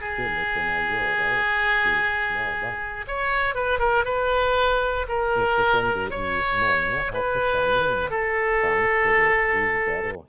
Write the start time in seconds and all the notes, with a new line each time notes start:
0.00 G#4
3.07 C#5
3.55 B4
3.79 A#4
4.04 B4
5.08 A#4
6.10 C#5
7.13 B4
8.10 A4